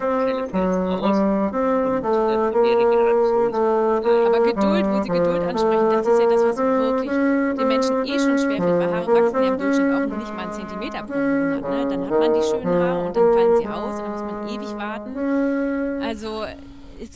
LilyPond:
\new Staff \with { instrumentName = "bassoon" } { \time 4/4 \tempo 4 = 119 c'4 fis4 g4 c'4 | a4 ais2 a4 | ais4 g4 f4 a4 | ais4 c'4 cis'4 c'4 |
cis'4 f4 ais8 c'8 cis'4 | gis2 cis'4 cis4 | dis4 f4 ais4 gis4~ | gis2 cis'2 | }